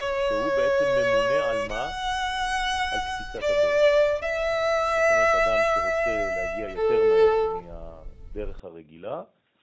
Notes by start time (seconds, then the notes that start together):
0.00 C#5
1.69 F#5
3.41 D5
4.21 E5
6.75 A4